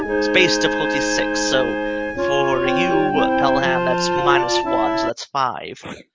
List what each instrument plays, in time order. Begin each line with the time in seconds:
0.00 tuba G#3, clarinet D#4, flute G#5
0.08 clarinet C5
2.15 tuba C#4, clarinet F4 C#5
2.63 tuba C4, flute G5
2.89 tuba G3
3.13 tuba C4, clarinet E4 C5
3.61 tuba F3, clarinet F4, flute A5
4.17 tuba F4
4.37 clarinet D5
4.62 tuba C#4, clarinet E4 E5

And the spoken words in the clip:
space difficulty six. So for you, Pelham, that's minus one, so that's five.